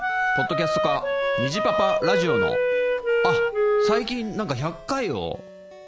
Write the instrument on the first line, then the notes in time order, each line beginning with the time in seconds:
clarinet
0.00 F#5
0.48 D#5
1.02 C#5
1.52 D#5
2.00 B4
2.25 A#4
2.50 B4
3.02 A#4
3.52 G#4